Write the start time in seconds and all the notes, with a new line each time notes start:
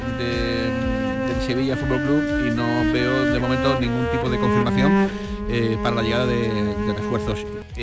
0.00 C4
1.72 D4
2.55 D#4
2.96 D4
3.40 C4
3.83 A#3
4.25 G#3
4.66 G3
5.09 G#3